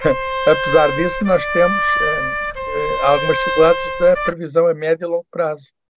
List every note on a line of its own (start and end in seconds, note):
0.00 1.24 C5
1.24 2.53 D5
2.55 4.14 C5
4.14 4.30 D5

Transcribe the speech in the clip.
apesar disso nós temos uh, uh, algumas dificuldades da previsão a médio e longo prazo.